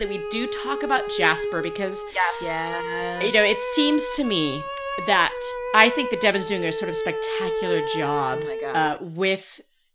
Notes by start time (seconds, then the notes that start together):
0.02 G#4
2.13 A#4
3.14 B4
4.22 C#5
5.28 B4
6.31 A4